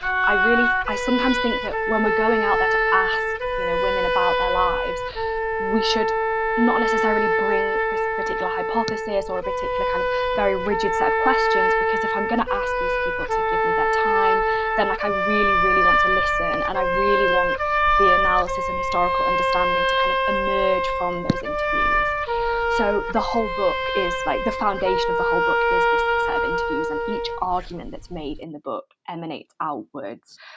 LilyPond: \new Staff \with { instrumentName = "oboe" } { \time 4/4 \tempo 4 = 70 fis'4 b'4 a'2 | b'2 a'2~ | a'2. b'4~ | b'8 a'2 b'4 a'8~ |
a'4. d''2 c''8~ | c''8 d''4 c''2~ c''8~ | c''4 d''4 ais'4 c''4~ | c''4 ais'2. | }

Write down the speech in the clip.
I really, I sometimes think that when we're going out there to ask, you know, women about their lives, we should not necessarily bring a particular hypothesis or a particular kind of very rigid set of questions because if i'm going to ask these people to give me their time then like i really really want to listen and i really want the analysis and historical understanding to kind of emerge from those interviews. So the whole book is like the foundation of the whole book is this set of interviews and each argument that's made in the book emanates outwards.